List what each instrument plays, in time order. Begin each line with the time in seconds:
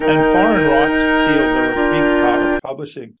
0.00 bassoon D#3, clarinet D#4, oboe A#4, flute G5
0.87 bassoon D#4
1.73 bassoon D4, clarinet F4